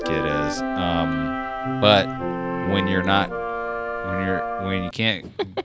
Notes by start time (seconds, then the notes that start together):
0.00 B3 E4 G4 D5
0.27 D4
0.55 C4 E5
1.64 C3
2.19 F3 A4 C5
3.27 A#3 F4 D5